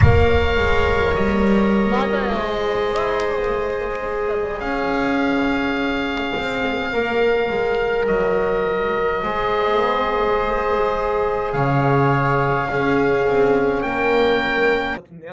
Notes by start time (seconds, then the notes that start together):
0.00 A#3 A#4 C#5 F5
0.57 G#3
1.15 G3 D#5
2.30 G#3 G#4 C5
4.59 C#4 C#5 F5
6.36 C4
6.93 A#3 A#4
7.49 G#3
8.06 F#3 D#5
9.22 G#3 G#4 C5
11.52 C#3 C#5 F5
12.68 C#4 G#4
13.26 C4
13.82 A#3 A#4 G5